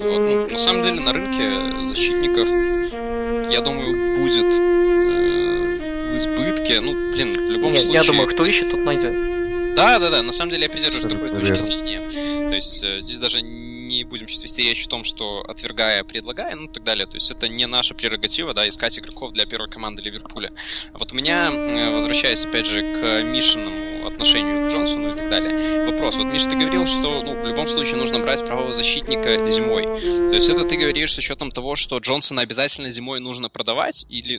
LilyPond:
\new Staff \with { instrumentName = "viola" } { \time 4/4 \tempo 4 = 62 gis8 ais8 c'4 f'4 ais4 | f'2 dis'4 f'4~ | f'2. dis'4~ | dis'8 d'8 dis'2.~ |
dis'1~ | dis'2 d'4 dis'4~ | dis'4 d'4 dis'4 c'4 | ais2 a4 f4 | }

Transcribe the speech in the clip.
Вот. Ну, на самом деле на рынке защитников, я думаю, будет э, в избытке. Ну, блин, в любом Не, случае... я думаю, кто ищет, тот найдет. Да, да, да, на самом деле я придерживаюсь Абсолютно такой точки зрения. То есть э, здесь даже не будем сейчас вести речь о том, что отвергая, предлагая, ну и так далее. То есть это не наша прерогатива, да, искать игроков для первой команды Ливерпуля. Вот у меня, э, возвращаясь опять же к Мишиному отношению к Джонсону и так далее, вопрос. Вот, Миш, ты говорил, что ну, в любом случае нужно брать правого защитника зимой. То есть это ты говоришь с учетом того, что Джонсона обязательно зимой нужно продавать, или,